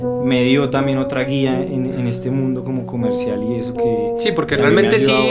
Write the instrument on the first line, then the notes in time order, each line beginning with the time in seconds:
tuba
0.00 B3
0.76 C#4
1.50 F#3
3.00 B3
3.75 A#3
4.50 G#3